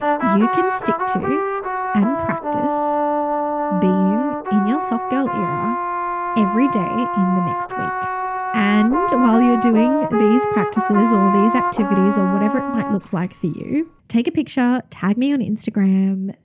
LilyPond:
\new Staff \with { instrumentName = "trombone" } { \time 4/4 \tempo 4 = 148 d'8 e'8 fis'4 e'8 fis'8 g'4 | fis'4 e'4 d'2~ | d'2. fis'4~ | fis'4 f'2.~ |
f'2. fis'4~ | fis'2 f'4 fis'4 | dis'4 gis'4. fis'8 f'4~ | f'4 cis'2. | }